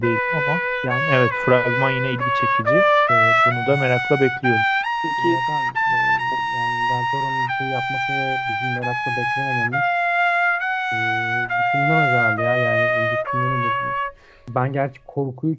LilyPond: \new Staff \with { instrumentName = "trumpet" } { \time 4/4 \tempo 4 = 136 b'2 cis''4 b'4~ | b'4 cis''4 d''4 e''4 | fis''2 g''4 ais''4~ | ais''4 a''4 ais''2~ |
ais''4 g''2. | gis''2 f''2 | fis''2 f''2 | dis''2 cis''2 | }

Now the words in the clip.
değilim ama yani evet fragman yine ilgi çekici. E, bunu da merakla bekliyoruz. Peki Zaten e, yani Del Toro'nun bir şey yapması ve bizim merakla beklemememiz e, düşünülemez herhalde ya. Yani önceki filmlerin de ben gerçi korkuyu